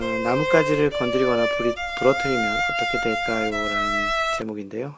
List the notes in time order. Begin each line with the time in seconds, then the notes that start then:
0.00 C5
0.91 D5
1.76 F5
3.51 E5